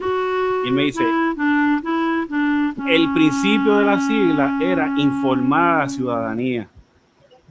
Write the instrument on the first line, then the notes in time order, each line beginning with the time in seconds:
clarinet
0.00 F#4
0.93 E4
1.35 D4
1.81 E4
2.28 D4
2.75 C#4